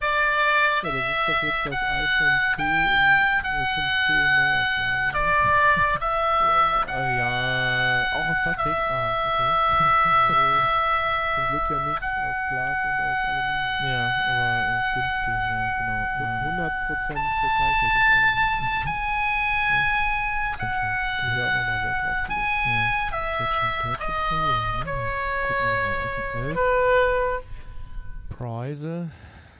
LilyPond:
\new Staff \with { instrumentName = "oboe" } { \time 4/4 \tempo 4 = 70 d''4 e''4 fis''4 g''4 | fis''2 d''4 e''4 | fis''2 e''2~ | e''2 fis''2~ |
fis''1 | a''2 gis''2 | fis''2 gis''4 e''4 | dis''4 cis''2 b'4 | }